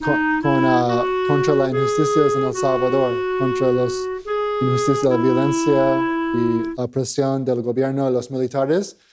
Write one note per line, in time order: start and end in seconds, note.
0.00 0.41 D#4
0.41 0.83 E4
0.86 1.69 F#4
1.69 2.52 G#4
2.52 4.21 F#4
4.24 5.07 G#4
5.07 6.76 E4